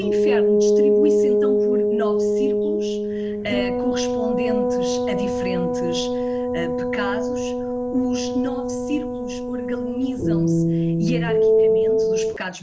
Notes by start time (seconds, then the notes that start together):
0.00 G#3
3.49 B3
10.21 E3
11.26 A3